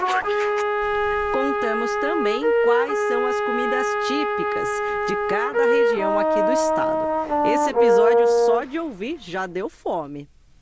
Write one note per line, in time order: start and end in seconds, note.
0.00 0.22 F#4
0.23 2.42 G#4
2.42 2.86 A#4
2.88 5.52 G#4
5.52 5.97 A#4
5.97 7.28 D#4
7.28 7.72 D4
7.74 8.62 A#3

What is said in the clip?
por aqui. Contamos também quais são as comidas típicas de cada região aqui do estado. Esse episódio só de ouvir já deu fome.